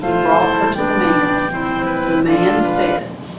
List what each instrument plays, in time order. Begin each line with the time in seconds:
0.00 bassoon A3, clarinet F4, oboe C5, flute F5
0.36 clarinet E4, flute A5
0.74 bassoon B3, clarinet D4, oboe D5, flute G5
1.51 bassoon C4, clarinet E4, oboe C5
1.85 oboe B4
2.25 bassoon D4, clarinet F4, oboe A4, flute F5
2.62 oboe B4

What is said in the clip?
he brought her to the man. The man said,